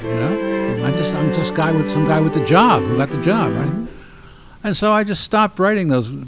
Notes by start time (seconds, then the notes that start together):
0.00 A3 E4 A4 C5
0.40 G3
0.75 F#3 D4 D5
1.13 C5
1.54 G3 B4
1.92 G4
2.29 D3 A4
2.68 C4 F#4
3.07 E3 B3 E4 G4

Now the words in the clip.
You know. I Mhm. just I'm just guy with some guy with the job who got the job right. Mhm. And so I just stopped writing those.